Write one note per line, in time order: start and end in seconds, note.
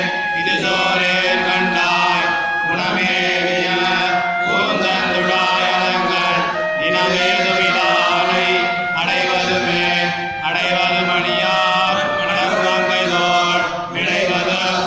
0.00 0.61 G#5
0.61 1.24 F#5
1.24 1.87 G#5
1.89 2.17 A#5
2.17 2.77 G#5
2.77 4.02 F#5
4.05 4.67 F5
4.67 5.92 D#5
5.93 6.53 C#5
6.53 7.15 D#5
7.17 7.80 F5
7.80 8.10 D#5
8.10 9.03 F5
9.05 10.61 G5
10.61 11.24 F5
11.25 11.86 D#5
11.86 12.48 D5
12.49 13.11 D#5
13.11 13.73 F5